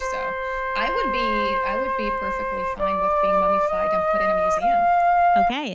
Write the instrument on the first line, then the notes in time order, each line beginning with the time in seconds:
flute
0.00 C5
2.78 D5
3.67 D#5
4.60 F5